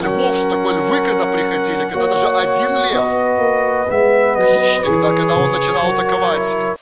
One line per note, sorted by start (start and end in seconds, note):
0.00 1.93 F#3
0.00 1.93 C#4
0.00 1.93 A#4
0.00 2.92 F#5
1.93 2.90 A#3
1.93 3.86 F#4
1.93 2.90 C#5
2.91 3.38 B3
2.91 5.82 B4
2.91 3.90 D#5
3.38 3.86 A#3
3.89 4.36 G#3
3.89 4.83 B3
3.89 4.35 E5
4.35 4.84 F#3
4.35 4.83 D#5
4.83 5.35 E3
4.83 5.80 G#4
4.83 6.76 C#5
5.35 5.80 C#3
5.80 6.76 F#3
5.80 6.30 F#4
5.80 6.76 A#4
6.32 6.76 E4